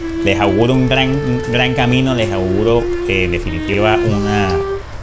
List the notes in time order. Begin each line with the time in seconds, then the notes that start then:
0.00 E4
0.70 A4
2.07 F4
3.45 D#4
3.76 F4
4.10 G4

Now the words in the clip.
les auguro un gran, gran camino, les auguro eh, en definitiva una,